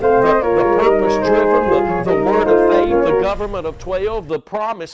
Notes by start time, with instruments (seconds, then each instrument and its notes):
0.00 tuba A3, horn C4, flute C5 F5
0.21 flute D#5
0.41 tuba A#3, horn F4, flute A#4 C#5
0.63 tuba G#3
0.81 tuba G3, horn D#4, flute D#5
1.04 flute C#5
1.21 tuba G#3, flute G#4 C5
1.65 tuba G3, horn F4
1.85 tuba F3, flute C#5
2.04 tuba G3, horn D#4, flute A#4 D#5
2.30 flute C#5
2.44 tuba A3, flute F4 C5
2.87 tuba A#3, horn C#4, flute C#5
3.08 horn F#4, flute A#4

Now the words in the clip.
The, the purpose driven, the, the word of faith, the government of 12, the promise